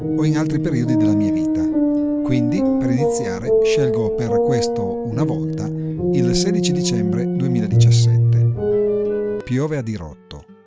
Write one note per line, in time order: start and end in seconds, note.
0.00 0.85 D#3
0.85 1.71 D#4
1.72 2.56 D4
2.56 2.98 C4
2.98 3.41 A#3
3.44 4.27 A3
4.27 5.12 A#3
5.12 5.97 D#3
5.98 7.69 F3
7.70 8.56 A#2
8.56 9.41 G#3